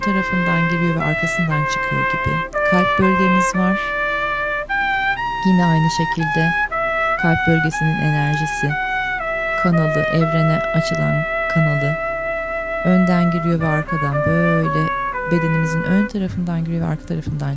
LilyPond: \new Staff \with { instrumentName = "trumpet" } { \time 4/4 \tempo 4 = 119 c''2 e''4 c''4~ | c''4 d''4 c''4 d''4~ | d''4~ d''16 g''4 ais''4.~ ais''16~ | ais''16 gis''4 e''4 fis''4 gis''8.~ |
gis''4~ gis''16 fis''4 e''4 dis''8.~ | dis''16 e''2.~ e''8.~ | e''2. d''8 cis''8 | d''4 cis''4 b'2 | }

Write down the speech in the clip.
tarafından giriyor ve arkasından çıkıyor gibi. Kalp bölgemiz var. Yine aynı şekilde kalp bölgesinin enerjisi, kanalı, evrene açılan kanalı önden giriyor ve arkadan böyle bedenimizin ön tarafından giriyor ve arka tarafından